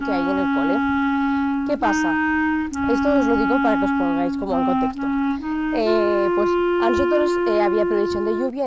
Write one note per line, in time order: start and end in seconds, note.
0.00 1.78 C#4
1.79 2.69 D#4
2.70 4.47 C#4
4.47 4.92 C4
4.94 5.38 C#4
5.38 5.82 D#4
5.82 8.50 F4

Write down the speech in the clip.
que hay en el cole. ¿Qué pasa? Esto os lo digo para que os pongáis como en contexto. Eh, pues a nosotros eh, había previsión de lluvia,